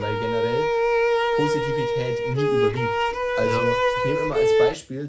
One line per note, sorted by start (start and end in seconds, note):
0.00 2.34 A#4
2.34 2.73 G#4
2.75 3.13 A#4
3.13 4.31 B4
4.33 4.73 A4